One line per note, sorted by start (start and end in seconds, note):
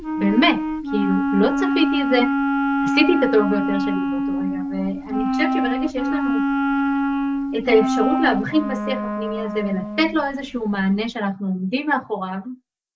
0.00 0.82 D#4
0.82 5.05 C#4
5.06 5.91 C4
5.93 7.62 C#4
7.62 8.45 C4
8.45 10.14 G#3